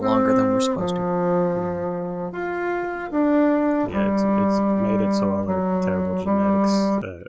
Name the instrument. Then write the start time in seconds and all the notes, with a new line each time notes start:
bassoon
0.00 C4
0.77 F3
2.32 F4
3.10 D4
3.92 G3
5.46 F#3
6.24 G3